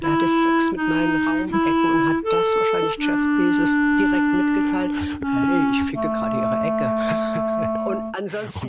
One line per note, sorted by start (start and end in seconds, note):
0.01 0.74 E4
0.74 1.48 D#4
1.48 2.23 E4
2.23 2.97 A4
2.97 5.19 D4
5.19 5.92 C#4
5.92 8.14 A3